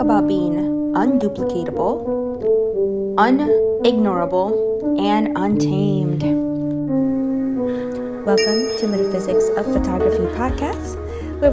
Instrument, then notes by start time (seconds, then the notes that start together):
tuba
0.00 D4
1.03 C#4
1.38 B3
1.74 A#3
2.04 B3
2.41 A3
2.73 G3
3.45 A3
3.79 B3
4.14 C#4
4.47 A3
4.82 D4
5.51 D3
6.20 D4
6.87 C4
7.56 B3
8.25 A3
8.94 G3
9.29 A3
9.65 C4
9.97 A3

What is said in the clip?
about being unduplicatable, unignorable, and untamed. Welcome to Metaphysics of Photography podcast, where